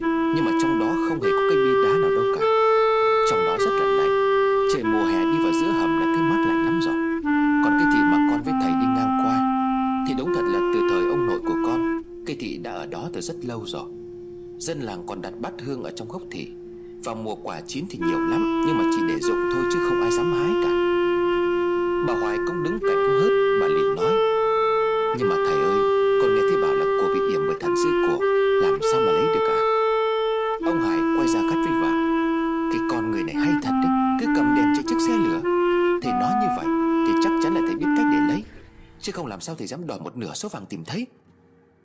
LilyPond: \new Staff \with { instrumentName = "clarinet" } { \time 4/4 \tempo 4 = 50 e'4 g'4 a'4 g'4 | e'2 d'4 c'4~ | c'8 f'4 e'8 f'2~ | f'2. e'4 |
f'2. g'4 | a'4 g'2 f'8 g'8 | a'4. e'2~ e'16 d'16 | c'8 d'8 e'8 f'8 b8 e'4 d'8 | }